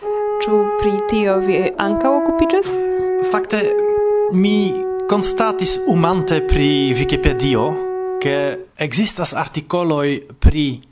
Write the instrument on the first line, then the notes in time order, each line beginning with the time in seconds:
horn
0.02 G#4
1.29 F#4
1.75 E4
2.58 F#4
3.46 G#4
4.34 F#4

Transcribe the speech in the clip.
Ĉu pri tio vi anka okupiĝas? Fakte mi constatis umante pri Wikipedio ke existas artikoloj pri